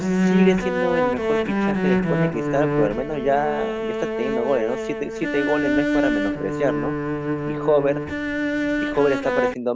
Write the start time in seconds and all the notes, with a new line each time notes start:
0.00 F#3
0.60 B3
1.16 A3
1.47 G3
1.74 F#3
2.03 E3
2.33 D3
2.91 A3
5.22 D4
6.35 D3
8.09 D4
8.98 C#4
9.23 B3